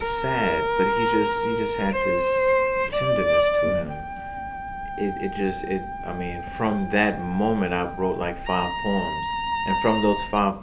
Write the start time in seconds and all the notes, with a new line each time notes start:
0.00 A#4
1.92 C5
2.91 D5
3.87 G5
8.45 A#5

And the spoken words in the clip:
sad, but he just he just had this tenderness to mm-hmm. him. It it just it I mean, from that moment I wrote like five poems. And from those five